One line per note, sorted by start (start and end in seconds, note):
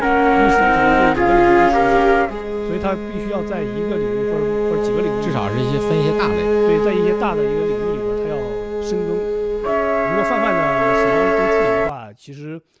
0.00 0.59 A#3
0.00 0.57 C#4
0.00 1.14 A#4
0.00 1.15 F#5
0.59 1.15 C4
0.59 1.15 D#4
1.15 2.29 C#4
1.15 1.71 F4
1.15 1.72 G#4
1.15 2.30 F5
1.71 2.28 G4
1.71 2.26 A#4
2.26 9.65 G#3
2.26 10.77 G#4
2.26 9.62 C5
2.26 9.64 D#5
9.63 11.89 C#4
9.63 11.89 C#5
9.63 11.89 E5
10.77 11.89 A4